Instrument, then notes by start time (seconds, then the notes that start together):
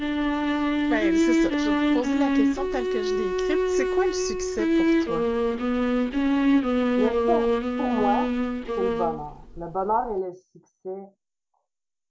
viola
0.00 D4
1.00 E4
1.50 D4
2.03 C#4
2.56 F#4
4.58 E4
5.06 A#3
5.59 B3
6.13 C#4
6.62 B3
7.11 A#3
7.61 B3
8.67 A#3